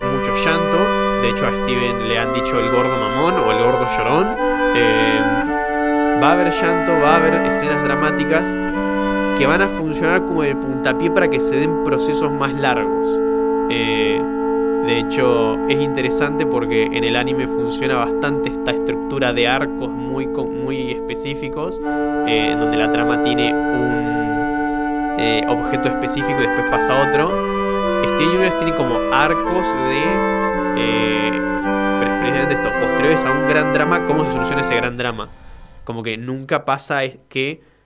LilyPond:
<<
  \new Staff \with { instrumentName = "flute" } { \time 4/4 \tempo 4 = 55 d''2 e''4 fis''4 | g''4 fis''4 e''4 d''8 e''8~ | e''1~ | e''1~ |
e''1 | fis''1 | g''4 d''4 e''8 d''8 c''4~ | c''4 b'4 c''4 a'4 | }
  \new Staff \with { instrumentName = "oboe" } { \time 4/4 b'2 c''2 | b'4 a'2. | b'4 a'2.~ | a'1~ |
a'1~ | a'1 | g'8 a'8 b'2 a'4~ | a'4 g'2~ g'8 f'8 | }
  \new Staff \with { instrumentName = "clarinet" } { \time 4/4 g'2. a'4 | d'2 cis'4 d'4~ | d'4 cis'2.~ | cis'1~ |
cis'1 | d'1~ | d'4 g'8 f'8 e'2 | d'2 c'2 | }
  \new Staff \with { instrumentName = "bassoon" } { \time 4/4 g2 c'4 b8 a8 | b8 cis'8 d'4 a8 g8 fis4 | g4 a2.~ | a1~ |
a1 | d2. d'8 c'8 | b8 a8 g4 gis4 a8 g8 | fis4 g8 f8 e8 c8 f4 | }
>>